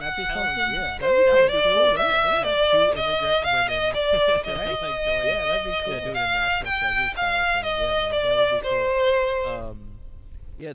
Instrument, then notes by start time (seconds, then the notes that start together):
violin
0.00 F#5
1.01 C5
1.48 D5
1.96 E5
2.43 D5
2.96 D#5
3.44 F5
3.68 D#5
3.94 D5
4.43 D#5
6.14 F5
6.64 G5
7.16 F5
7.63 D#5
8.12 D5
8.63 C5